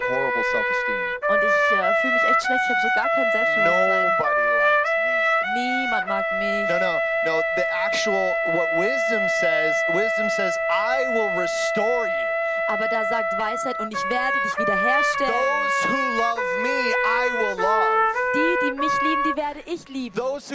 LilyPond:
\new Staff \with { instrumentName = "trumpet" } { \time 4/4 \tempo 4 = 99 b'2 d''4 e''4 | fis''4 e''2 d''4 | e''4 fis''4 e''2~ | e''1~ |
e''1~ | e''2. cis''4 | d''4 cis''2 b'4~ | b'4 a'4 b'4 cis''4 | }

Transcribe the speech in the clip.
horrible self-esteem. Und ich äh, fühle mich echt schlecht. Ich habe so gar kein Selbstbewusstsein. Nobody likes me. Niemand mag mich. No, no, no. The actual what wisdom says, wisdom says, I will restore you. Aber da sagt Weisheit, und ich werde dich wiederherstellen. Those who love me, I will love. Die, die mich lieben, die werde ich lieben. Those